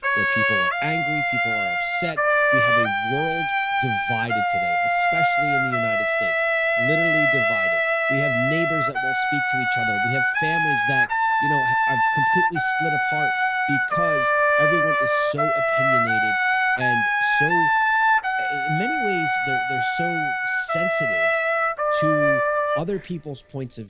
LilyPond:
\new Staff \with { instrumentName = "trumpet" } { \time 4/4 \tempo 4 = 84 cis''4 f''2 d''4 | g''2 f''2 | e''1~ | e''8 fis''2 gis''4 a''8~ |
a''4. fis''2 d''8~ | d''4. e''4 fis''4 gis''8~ | gis''8 a''4 fis''2~ fis''8~ | fis''4 e''4. d''4. | }